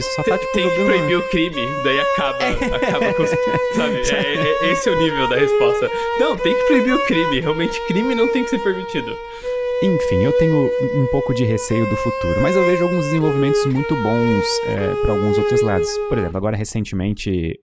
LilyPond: \new Staff \with { instrumentName = "violin" } { \time 4/4 \tempo 4 = 118 c''2. cis''4~ | cis''4 b'2.~ | b'8 cis''4 b'8 ais'8 gis'4 ais'8~ | ais'8 b'4 cis''8 b'8 ais'4.~ |
ais'2~ ais'8 b'4.~ | b'2. c''4~ | c''2 gis'4 ais'4~ | ais'4 gis'2. | }